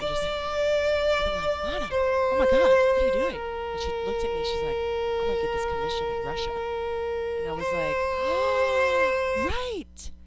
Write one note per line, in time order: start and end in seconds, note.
0.00 1.90 D5
1.90 3.32 C5
3.32 7.59 A#4
7.59 9.50 C5